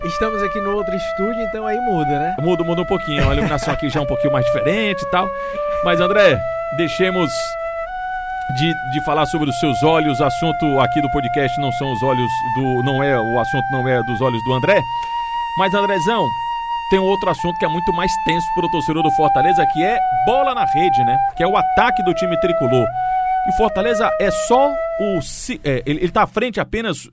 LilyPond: \new Staff \with { instrumentName = "flute" } { \time 4/4 \tempo 4 = 76 d''4 e''4 fis''4 e''4~ | e''4 d''4 cis''4 d''4 | e''2 fis''2 | f''2. a''4 |
g''2 ais''2~ | ais''2 a''2 | g''4 fis''4 g''4 fis''4 | e''4 fis''4 dis''4 e''4 | }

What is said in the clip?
Estamos aqui no outro estúdio, então aí muda, né? Muda, muda um pouquinho, a iluminação aqui já é um pouquinho mais diferente e tal. Mas, André, deixemos de, de falar sobre os seus olhos. O assunto aqui do podcast não são os olhos do. não é O assunto não é dos olhos do André. Mas, Andrezão, tem um outro assunto que é muito mais tenso para o torcedor do Fortaleza, que é bola na rede, né? Que é o ataque do time tricolor. E o Fortaleza é só o. é, ele, ele tá à frente apenas.